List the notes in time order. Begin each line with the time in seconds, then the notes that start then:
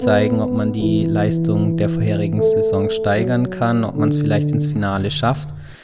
0.00 B3
0.80 E3
2.36 A3
3.15 F#3
3.94 D3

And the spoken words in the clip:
zeigen, ob man die Leistung der vorherigen Saison steigern kann, ob man es vielleicht ins Finale schafft.